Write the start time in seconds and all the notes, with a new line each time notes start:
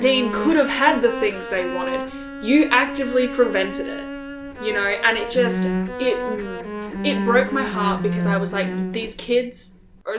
0.00 G#3
0.53 C#4
1.04 C4
1.30 A#3
1.57 C4
2.08 C#4
4.56 B3
4.82 A#3
5.35 F#3
5.86 B3
6.40 A#3
6.64 G#3
6.94 G3
7.46 G#3
7.71 F#3
7.98 F3
8.48 F#3